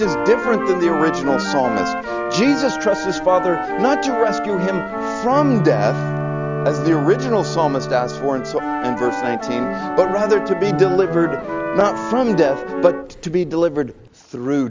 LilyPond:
<<
  \new Staff \with { instrumentName = "flute" } { \time 4/4 \tempo 4 = 147 ais'4 c''4 d''4 dis''8 g''8 | f''4 d''4 g''2 | fis''4 g''4 f''4 e''4~ | e''4 d''2.~ |
d''1~ | d''8 e''8 fis''4 g''4 e''4 | fis''4 e''4 fis''4 e''4 | d''4 cis''4 b'4 a'4 | }
  \new Staff \with { instrumentName = "trumpet" } { \time 4/4 f'4. g'8 a'4 ais'4 | c''4 ais'2. | a'4 g'4 a'4 ais'4 | a'4 fis'2.~ |
fis'1~ | fis'8 g'8 a'4 b'4 a'4~ | a'2. gis'8 ais'8 | b'4 a'4 fis'2 | }
  \new Staff \with { instrumentName = "saxophone" } { \time 4/4 d'4 c'4 f'4 dis'8 d'8 | c'4 f'4 dis'2~ | dis'4 d'2. | cis'4 a2.~ |
a1~ | a4 d'2 cis'4 | d'4 cis'4 d'8 cis'8 b4 | e'2 d'4 cis'4 | }
  \new Staff \with { instrumentName = "double bass" } { \time 4/4 ais4 a4 g8 f8 g4 | a4 ais4 dis4 dis'8 d'8 | c'4 ais4 a4 g4 | a4 d2.~ |
d1~ | d4 d'4 cis'8 b8 a8 g8 | fis8 g8 a4 d4 e8 fis8 | gis4 a4 b4 fis4 | }
>>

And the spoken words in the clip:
is different than the original psalmist. Jesus trusts his Father not to rescue him from death, as the original psalmist asked for in, in, verse 19, but rather to be delivered not from death, but to be delivered through